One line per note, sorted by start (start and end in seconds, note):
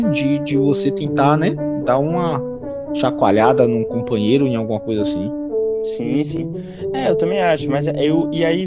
0.02 0.52 D4
0.52 1.04 G3
1.04 1.57 D3
1.57 1.83 D4
1.84 2.08 C#4
2.08 2.60 B3
2.62 2.86 C#4
2.86 3.38 D4
3.38 3.89 A3
3.89 4.41 B3
4.41 4.93 C#4
4.97 5.49 D4
5.49 6.01 A3
6.01 6.28 D3
6.30 6.52 E3
6.52 6.78 F#3
6.79 7.03 G3
7.03 7.55 A3
7.59 8.07 D3
8.07 8.59 D4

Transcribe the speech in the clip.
De, de você tentar, né? Dar uma chacoalhada num companheiro, em alguma coisa assim. Sim, sim. É, eu também acho, mas eu e aí